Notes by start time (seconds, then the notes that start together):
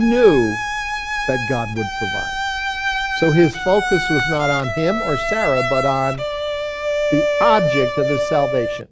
0.00 G#5
1.75 G5
3.53 F#5
4.39 F5
4.62 E5
6.17 D5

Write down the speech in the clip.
knew that God would provide. So his focus was not on him or Sarah, but on the object of his salvation,